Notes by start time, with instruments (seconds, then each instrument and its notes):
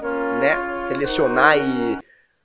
0.00 bassoon A#3, clarinet C#4, oboe F4, flute C#5
0.50 bassoon C#3, clarinet F4
1.02 bassoon D#3, clarinet D#4, oboe F#4, flute C5
1.49 clarinet C#4, flute A#4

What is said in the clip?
né, selecionar e